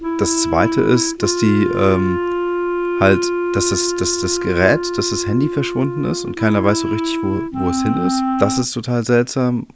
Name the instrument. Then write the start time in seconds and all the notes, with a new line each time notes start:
clarinet
0.00 E4
1.18 F4
6.36 E4
7.51 C4